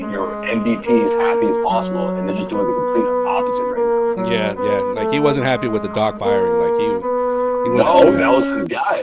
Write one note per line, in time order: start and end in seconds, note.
0.00 0.82 G#3
0.84 1.67 A#3
1.68 2.51 F#3
2.51 3.74 B3
3.74 4.15 A#3
4.15 4.55 F#3
4.55 4.95 B3
4.95 5.36 A3
5.37 6.19 G#3
6.22 7.00 A#3
7.00 7.82 B3
7.87 8.66 C#4